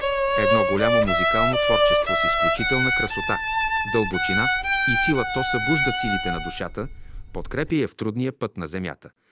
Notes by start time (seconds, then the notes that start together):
0.00 C#5
0.78 D5
1.06 E5
1.52 D5
2.06 E5
2.57 F#5
3.09 A5
4.13 F#5
4.63 G5
5.14 F#5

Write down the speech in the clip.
Едно голямо музикално творчество с изключителна красота, дълбочина и сила то събужда силите на душата, подкрепя я в трудния път на земята,